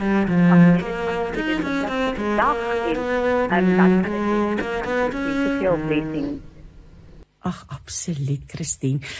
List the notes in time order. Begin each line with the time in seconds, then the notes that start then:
0.00 G3
0.28 F3
0.79 A#3
1.34 D#4
1.62 C#4
1.87 C4
2.16 G#3
2.42 A#3
2.95 B3
3.49 F#3
4.04 G#3
4.60 A#3
4.84 B3
5.12 C#4
5.69 D#3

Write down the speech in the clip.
Ag nee, dit gaan goed. Dit is 'n pragtige dag en um, dan kan dit net goed gaan Christine. Soveel blessings. Ag absoluut Christine.